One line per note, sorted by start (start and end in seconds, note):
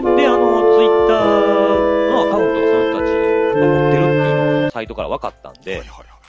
0.00 0.60 B3
0.00 1.17 F4
0.00 0.59 G#4
0.00 2.36 D5
0.59 1.19 A3
0.59 1.17 A4
1.17 2.35 G#3
1.17 3.52 E4
1.17 2.35 B4
2.35 3.52 A3
2.35 4.70 A4
2.35 2.95 C5
2.96 3.53 B4
3.52 4.70 D3
3.52 4.13 F4
3.52 4.70 C5
4.13 4.70 D4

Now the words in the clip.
で、あの、ツイッターのアカウントがその人たちが持ってるっていうのがそのサイトから分かったんで、はいはいはい。